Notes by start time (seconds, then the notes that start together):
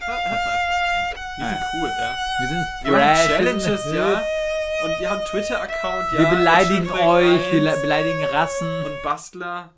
0.00 F5
1.16 F#5
2.84 E5
3.41 D#5
5.68 E5
6.84 C#5